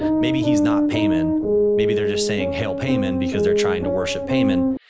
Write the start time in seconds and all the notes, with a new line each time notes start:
0.00 D#4
0.43 D4
0.93 D#4
1.43 G#3
2.37 C#4
2.86 C4
3.32 G#3
3.81 C#4
4.27 C4